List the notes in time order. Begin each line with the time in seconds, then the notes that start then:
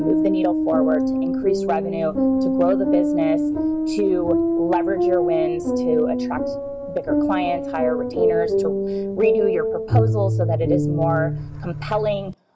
0.00 D#4
0.72 C4
1.42 G3
2.14 C4
2.83 D4
3.55 D#4
4.26 E4
4.95 F4
5.64 B3
6.36 C#4
7.08 D4
7.43 C#4
7.77 B3
8.16 A3
8.48 G3
9.18 A3
9.90 A2
10.63 D3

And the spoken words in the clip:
move the needle forward, to increase revenue, to grow the business, to leverage your wins, to attract bigger clients, higher retainers, to redo your proposal so that it is more compelling,